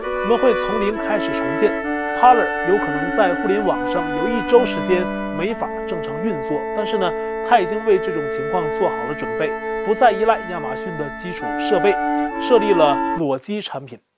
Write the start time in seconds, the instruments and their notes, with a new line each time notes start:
0.00 bassoon B3, clarinet F#4, oboe B4, flute D5
0.90 bassoon C#4, clarinet E4, oboe A4, flute E5
1.82 bassoon D4, clarinet D4, flute F#5
2.75 bassoon C#4
3.64 bassoon B3, oboe B4
4.54 bassoon G3, flute E5
5.46 bassoon A3, clarinet C#4, oboe A4
11.38 bassoon D4, clarinet D4, flute F#5
12.27 bassoon C#4, clarinet E4, flute A5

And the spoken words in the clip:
我们会从零开始重建。Parler 有可能在互联网上有一周时间没法正常运作，但是呢，他已经为这种情况做好了准备，不再依赖亚马逊的基础设备，设立了裸机产品。”